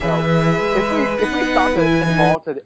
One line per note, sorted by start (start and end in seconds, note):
0.00 0.59 E3
0.00 1.18 G#4
0.00 2.35 B4
0.00 1.17 E5
0.59 1.18 G#3
1.18 1.76 B3
1.18 1.74 D#4
1.18 1.78 F#5
1.74 2.35 E3
1.74 2.04 E4
1.74 2.35 G#5
2.07 2.35 D#4